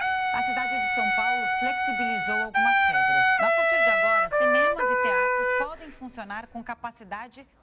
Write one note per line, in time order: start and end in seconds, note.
0.00 2.48 F#5
2.53 2.93 G5
2.93 3.38 F#5
3.38 4.29 E5
4.31 4.76 D5
4.78 5.69 B4